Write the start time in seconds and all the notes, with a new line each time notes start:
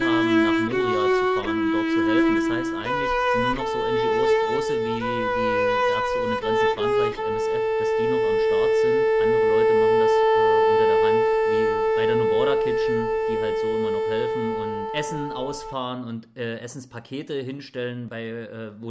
0.00 E4
0.71 F#4
1.45 E4
2.84 B4
3.58 A4
5.00 B4
6.41 A4
6.77 G#4
7.16 A4